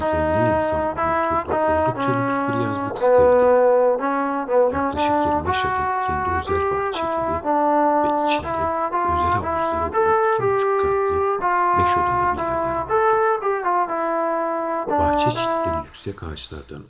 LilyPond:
\new Staff \with { instrumentName = "trombone" } { \time 4/4 \tempo 4 = 121 dis'2 e'4 dis'4 | cis'2 b2 | cis'4 b8 cis'8 d'4 fis'4~ | fis'4 g'4 e'4 d'4~ |
d'4 e'4 f'4 e'4 | a'4 g'2 f'4~ | f'4 e'4 a'4 g'8 f'8 | e'2 d'4 e'4 | }